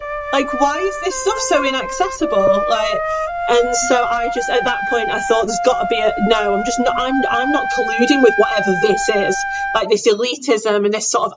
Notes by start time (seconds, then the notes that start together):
0.00 D5
1.09 C5
2.19 D5
2.72 D#5
3.26 F5
4.34 G5
5.46 F5
7.07 G5